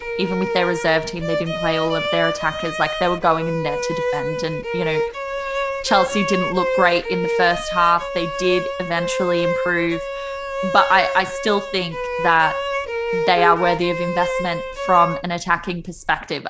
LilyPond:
\new Staff \with { instrumentName = "violin" } { \time 4/4 \tempo 4 = 126 ais'2~ ais'8 d''8 dis''4 | d''4 dis''4.~ dis''16 b'4~ b'16~ | b'4.~ b'16 ais'4 cis''4~ cis''16~ | cis''16 c''8 cis''4 c''4 ais'4 dis''16~ |
dis''8. cis''2 c''4~ c''16~ | c''8. cis''2.~ cis''16~ | cis''4 b'4 cis''4 ais'4 | gis'8 ais'8 c''2 cis''4 | }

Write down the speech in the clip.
even with their reserve team, they didn't play all of their attackers like they were going in there to defend, and you know Chelsea didn't look great in the first half. They did eventually improve, but I, I still think that they are worthy of investment from an attacking perspective.